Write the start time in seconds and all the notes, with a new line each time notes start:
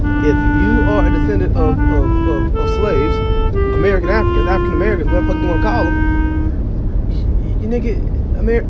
0.00 D4
1.50 C4
1.75 D4
1.99 E4
2.52 A4
3.52 G4
4.00 F4
5.04 D#4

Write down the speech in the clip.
If you are a descendant of, of, of, of slaves, American Africans, African Americans, whatever the fuck you want to call them, you, you nigga,